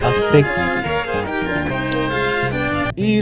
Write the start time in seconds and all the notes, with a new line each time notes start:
0.00 G#3 G#4 C5 D#5
0.21 A#4
0.39 F4 G#4 F5
0.45 C#4
0.63 C4
0.83 A#3 A#4 C#5
1.04 G#4 C5
1.23 D#4 G4 A#4 G5
1.45 D4 F4
1.68 C4 D#4 C5
1.91 A#3
2.09 G#3 F4 F5
2.51 B3 D4 D5 G5
2.74 F5
2.84 G5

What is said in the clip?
afecte. Y